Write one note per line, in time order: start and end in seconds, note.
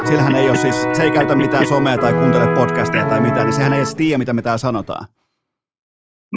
0.00 1.99 B2
0.00 1.96 D#4
0.00 1.96 F#4
0.00 1.95 B4
1.95 2.94 B3
1.95 3.93 E4
1.95 2.94 G#4
2.02 2.99 E3
2.97 3.97 C#3
2.97 3.97 A3
2.97 3.95 A4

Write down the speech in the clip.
Sillähän ei ole siis, se ei käytä mitään somea tai kuuntele podcasteja tai mitään, niin sehän ei edes tiedä, mitä me täällä sanotaan.